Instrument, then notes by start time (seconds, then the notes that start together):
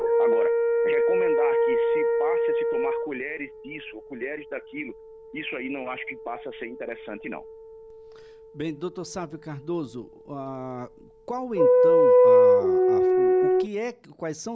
horn
0.00 A#4
3.12 A4
11.56 B4
12.60 F#4